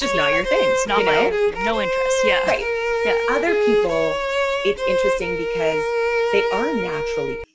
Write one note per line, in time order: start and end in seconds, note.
0.01 0.44 C#5
0.44 0.87 C5
0.87 1.30 A#4
1.30 1.52 G#4
1.55 1.73 A#4
1.73 2.59 C5
2.59 3.45 A#4
3.46 3.88 G#4
3.88 4.75 C#5
4.77 5.20 C5
5.20 7.44 A#4